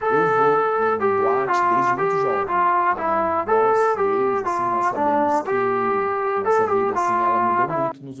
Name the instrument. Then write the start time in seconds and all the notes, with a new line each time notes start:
trombone
0.01 A4
1.00 G4
1.48 F4
1.97 G4
2.47 F4
2.97 E4
3.47 A4
3.96 G4
4.44 F4
4.95 D4
5.45 G4
6.45 A4
6.68 G4
6.94 F4
7.69 E4